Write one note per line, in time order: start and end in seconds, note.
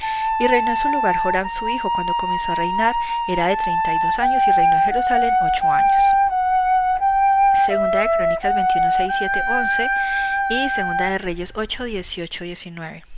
0.00 1.40 A5
1.42 3.48 A#5
3.48 4.17 A5
4.19 4.89 G5
4.89 5.58 F#5
5.60 6.29 G5
6.29 6.99 F#5
6.99 7.69 G5
7.69 8.39 E5
8.40 9.07 F#5
9.07 11.16 G5